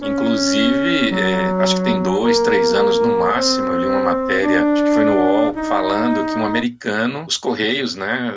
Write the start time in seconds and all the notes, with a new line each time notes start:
0.00 C#4
1.10 F#3
2.22 A#3
3.33 C4
4.41 D4
5.54 D#4